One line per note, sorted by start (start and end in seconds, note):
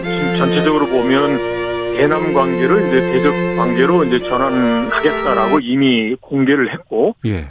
0.00 0.70 F3
0.00 4.91 F4
0.00 0.71 A4
0.00 0.35 F5
0.35 0.70 D#5
0.70 1.38 A#3
0.70 2.09 A#4
0.70 2.10 D5
1.38 2.08 A#2
2.09 4.18 F3
2.09 4.18 A4
2.09 4.19 C5
4.20 4.90 A#3
4.20 5.59 A#4
4.20 4.89 D5
4.89 5.25 A3
4.89 5.59 G4
4.89 5.59 E5
5.26 5.59 G3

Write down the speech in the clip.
전체적으로 보면 대남 관계를 이제 대적 관계로 이제 전환하겠다라고 이미 공개를 했고 예.